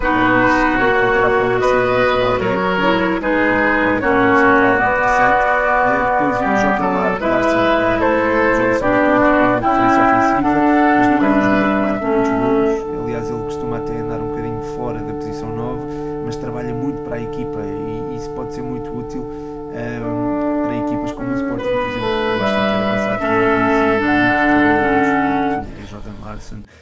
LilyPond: <<
  \new Staff \with { instrumentName = "flute" } { \time 4/4 \tempo 4 = 75 b'4 cis''4 dis''4 cis''4 | b'4 cis''4 d''2~ | d''4 e''4 c''4 d''4 | g''4 fis''4 e''2 |
fis''1~ | fis''1~ | fis''1 | e''2 fis''2 | }
  \new Staff \with { instrumentName = "oboe" } { \time 4/4 fis'2 b'4 ais'4 | gis'4 fis'2. | g'8 a'8 b'4 a'4 g'8 fis'8 | e'4 a'4 b'4 a'4~ |
a'1~ | a'1~ | a'2. b'4~ | b'4 a'2. | }
  \new Staff \with { instrumentName = "clarinet" } { \time 4/4 dis'4 fis'2~ fis'8 e'8 | dis'4 cis'4 b2~ | b4 e'2 d'4 | e'4 d'2 cis'4 |
d'1~ | d'1~ | d'1~ | d'4 cis'4 d'4 cis'4 | }
  \new Staff \with { instrumentName = "bassoon" } { \time 4/4 b4 ais4 b4 fis4 | gis4 ais4 b2 | g8 fis8 gis4 a4 b4 | cis'4 d'4 g4 a4 |
d1~ | d1~ | d4 d'4. cis'8 b8 a8 | g4 a4 d2 | }
>>